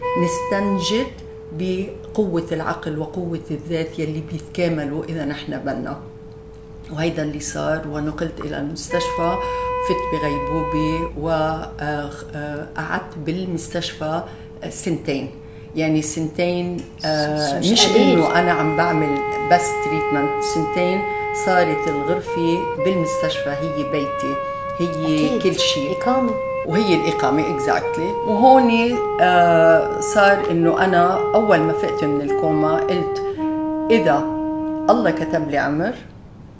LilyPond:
\new Staff \with { instrumentName = "saxophone" } { \time 4/4 \tempo 4 = 54 b'4 a'2.~ | a'1 | b'2 a'2~ | a'1 |
gis'1 | ais'8 c''8 cis''2 c''4 | gis'4 ais'4 gis'4. g'8 | gis'4 g'4 dis'2 | }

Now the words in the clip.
نستنجد بقوة العقل وقوة الذات يلي بيتكاملوا إذا نحن بدنا وهيدا اللي صار ونقلت إلى المستشفى فت بغيبوبة وقعدت بالمستشفى سنتين. يعني سنتين آه، مش. إنه أنا عم بعمل بس treatment سنتين صارت الغرفة بالمستشفى هي بيتي. هي أكيد. كل شيء. إقامة. وهي الإقامة exactly وهون آه صار إنه أنا أول ما فقت من الكوما قلت إذا الله كتب لي عمر